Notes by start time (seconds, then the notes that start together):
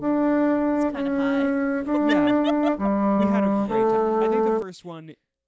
0.00 D4
0.92 C#4
1.85 D4
2.78 G3
3.68 A3